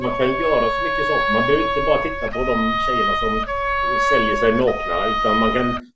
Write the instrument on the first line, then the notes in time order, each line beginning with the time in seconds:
oboe
0.00 C#5
2.32 D#5
3.46 C#5
4.66 D#5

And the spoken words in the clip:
Man kan göra så mycket saker. Man behöver inte bara titta på de tjejerna som säljer sig nakna, utan man kan.